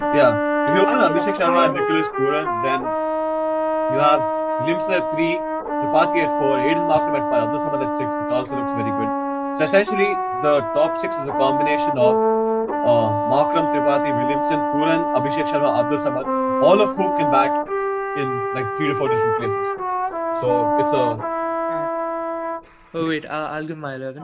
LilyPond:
\new Staff \with { instrumentName = "trombone" } { \time 4/4 \tempo 4 = 85 d'2 c'8 gis'8 g'8 f'8 | dis'1 | d'1 | cis'2 fis'4 e'4 |
d'4 a4 d'2~ | d'2. c'4 | d'4 g'2 a'8 g'8 | fis'8 e'8 d'4 e'2 | }